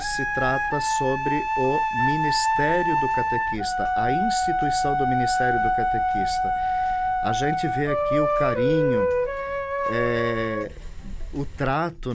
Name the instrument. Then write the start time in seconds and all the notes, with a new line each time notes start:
flute
0.00 G#5
0.70 A5
3.57 F#5
7.85 D5
8.55 B4
9.26 C#5